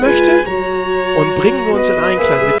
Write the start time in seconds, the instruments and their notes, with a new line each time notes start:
0.00 tuba G#3, viola F4, violin B4, trumpet G#5
0.43 tuba F#3, viola F#4, violin C#5, trumpet A#5
1.71 tuba B3, violin B4, trumpet D#5
2.16 tuba A#3, viola G#4, trumpet E5
2.39 tuba G#3